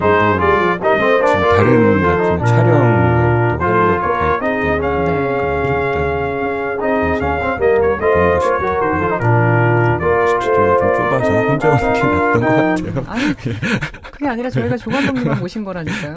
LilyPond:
<<
  \new Staff \with { instrumentName = "trumpet" } { \time 4/4 \tempo 4 = 150 c''4 d''4 dis''4 d''4 | c''2 ais'2~ | ais'4 c''4 cis''4 dis''4 | f''1~ |
f''4 dis''4 f''4 dis''8 cis''8 | dis''4 cis''4 c''4 ais'4~ | ais'4 d''4 c''4 d''4 | dis''4 f''2 g''4 | }
  \new Staff \with { instrumentName = "horn" } { \time 4/4 gis'2 ais'8 c''4 ais'8~ | ais'4 a'4 f'2~ | f'4 a'4 ais'4 gis'4~ | gis'1~ |
gis'2. ais'4 | c''4. ais'4 a'8 f'4~ | f'4 ais'4 c''4. ais'8 | a'4 ais'2. | }
  \new Staff \with { instrumentName = "trombone" } { \time 4/4 dis'4 f'4 dis'8 c'8 d'8 f'8 | g'8 c'8 f'8 dis'8 d'2~ | d'4 f'2 dis'4 | cis'1~ |
cis'4 dis'4 cis'8 c'8 ais4 | f'4. fis'4 f'16 dis'16 d'4~ | d'4 f'2. | dis'4 d'8 dis'8 f'4 dis'4 | }
  \new Staff \with { instrumentName = "tuba" } { \time 4/4 gis4 g8 f8 g8 a8 ais4 | dis4 f4 ais,2~ | ais,4 f4 ais4 c'4 | cis'2 cis2 |
cis'4 c'4 cis'4 g4 | a4 ais8 fis8 dis8 f8 ais,4~ | ais,4 ais4 a4 ais4 | c'4 ais8 c'8 d'4 dis'4 | }
>>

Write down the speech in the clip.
뭐 이- 지금 다른 작품의 촬영을 또 하려고 가 있기 때문에요. 네. 그래가지고 일단은 병서 감독을 못 모시게 됐고요. 음. 그리고 스튜디오가 좀 좁아서 혼자 오는 게 낫던 것 같아요. 음, 아니, 그게 아니라 저희가 조 감독님만 모신 거라니까요.